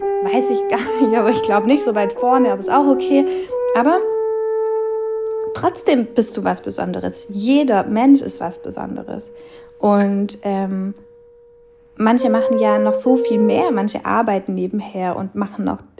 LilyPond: \new Staff \with { instrumentName = "horn" } { \time 4/4 \tempo 4 = 138 g'2 a'2 | gis'8 ais'8 b'4 fis'2 | b'4 a'2.~ | a'4 ais'2.~ |
ais'1~ | ais'1~ | ais'1 | c''2 ais'2 | }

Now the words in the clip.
weiß ich gar nicht, aber ich glaube nicht so weit vorne, aber ist auch okay. Aber trotzdem bist du was Besonderes. Jeder Mensch ist was Besonderes. Und ähm, manche machen ja noch so viel mehr. Manche arbeiten nebenher und machen noch